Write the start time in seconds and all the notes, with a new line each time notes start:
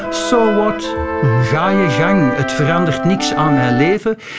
0.00 G#3 E4 B4 E5
0.81 A3 A4 C5
1.59 B3 D4 G4 D5
2.38 C4 E5
3.16 D4 A4 F#5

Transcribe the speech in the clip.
So what? Ga je gang. Het verandert niks aan mijn leven.